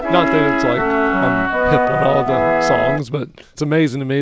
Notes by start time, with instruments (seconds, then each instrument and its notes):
0.00 bassoon C#4, clarinet E4, oboe G#4, flute E5
0.75 bassoon A3, clarinet C#4, oboe F#4
1.12 bassoon F#3
1.49 clarinet B3, bassoon B3, flute D#5
1.88 bassoon B2
2.24 bassoon E3, oboe G#4, flute E5